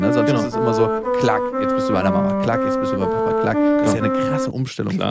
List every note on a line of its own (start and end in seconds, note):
0.00 0.50 D4
0.51 1.01 A3
1.02 1.51 B3
1.51 1.99 C4
1.99 2.49 G3
2.50 2.99 C4
2.99 3.49 A3
3.51 3.98 D4
3.98 4.48 C4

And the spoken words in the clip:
Ne? Sonst Genau. ist es immer so, klack, jetzt bist du bei der Mama, klack, jetzt bist du beim Papa, klack. Das ist ja eine krasse Umstellung Klar.